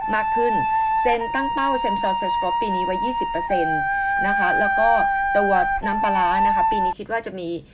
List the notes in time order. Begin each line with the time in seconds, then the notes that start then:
0.00 A5
1.17 A#5
3.48 G5
5.81 A5